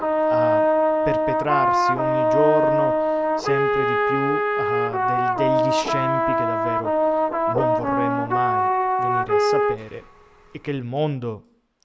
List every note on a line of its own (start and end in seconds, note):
0.00 1.46 D#4
1.48 1.96 F4
1.96 3.43 D#4
3.45 4.91 G#4
4.92 5.37 F#4
5.37 5.85 D#4
5.87 6.84 E4
6.84 7.31 D#4
7.31 7.55 E4
7.57 7.82 D#4
7.82 8.30 C#4
8.30 9.27 F#4
9.28 9.77 G#4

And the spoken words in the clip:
a perpetrarsi ogni giorno sempre di più uh, del, degli scempi che davvero non vorremmo mai venire a sapere e che il mondo,